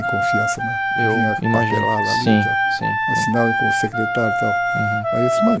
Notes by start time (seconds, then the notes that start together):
0.00 F5
0.57 G5
1.42 A5
1.69 A#5
1.95 A5
2.24 G5
2.80 A5
3.32 G5
3.92 F5
5.02 E5